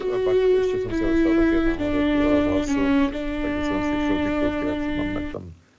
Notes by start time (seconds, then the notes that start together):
0.00 F#4
0.89 E4
1.78 D4
2.67 C#4
3.12 D4